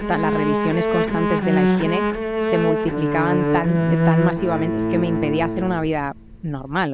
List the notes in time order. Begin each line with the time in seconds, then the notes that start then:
0.00 G#3
0.71 A3
1.09 G#3
1.42 F#3
1.82 G#3
2.14 A3
2.90 D3
3.64 E3
4.36 A2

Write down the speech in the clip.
las revisiones constantes de la higiene se multiplicaban tan, tan masivamente, es que me impedía hacer una vida normal.